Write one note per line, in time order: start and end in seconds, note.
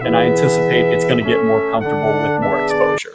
0.00 1.21 E3
0.00 1.20 B3
0.00 1.22 G#4
0.00 1.78 E5
1.23 1.83 A3
1.23 1.82 C#4
1.23 2.42 A4
1.80 2.38 D3
1.80 2.98 D4
1.80 2.39 F#5
2.38 2.98 B3
2.38 2.98 G#4
2.38 2.69 E5
2.69 2.98 D5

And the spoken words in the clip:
And I anticipate it's going to get more comfortable with more exposure.